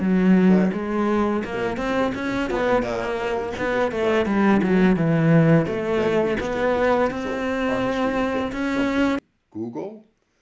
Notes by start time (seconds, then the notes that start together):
0.00 F#3
0.73 G#3
1.44 A#3
1.77 C4
2.14 C#4
2.50 B3
2.82 A#3
3.57 B3
3.91 A3
4.25 G3
4.62 F#3
4.96 E3
5.66 A3
6.40 B3
7.10 C4
8.52 C#4